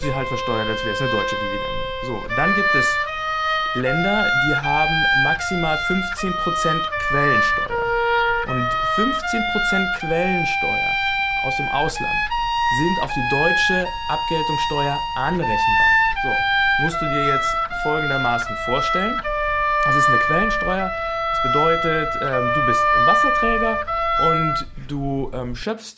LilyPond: \new Staff \with { instrumentName = "oboe" } { \time 4/4 \tempo 4 = 78 c''2. d''4 | dis''4 f''4 g''4 f''4 | dis''4 d''4 ais'4 dis''4 | f''4 g''2~ g''8 gis''8 |
ais''4 gis''4 ais''2 | a''4 g''4 e''4 f''4 | e''4 d''2 e''4~ | e''4 d''2 e''4 | }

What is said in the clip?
sie halt versteuert, als wäre es eine deutsche Dividende. So, dann gibt es Länder, die haben maximal 15% Quellensteuer. Und 15% Quellensteuer aus dem Ausland sind auf die deutsche Abgeltungssteuer anrechenbar. So, musst du dir jetzt folgendermaßen vorstellen. Das ist eine Quellensteuer. Das bedeutet, ähm, du bist Wasserträger und du ähm, schöpfst